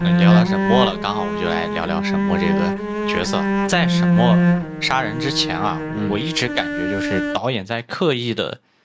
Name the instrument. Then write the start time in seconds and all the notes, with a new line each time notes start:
cello
0.00 F3
0.46 G3
0.90 G#3
1.85 G3
2.77 G#3
3.24 G3
3.71 F3
4.61 D#3
6.46 D4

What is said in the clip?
你，聊到沈墨了，刚好我就来聊聊沈墨这个角色啊。在沈墨杀人之前啊，我一直感觉就是导演在刻意的，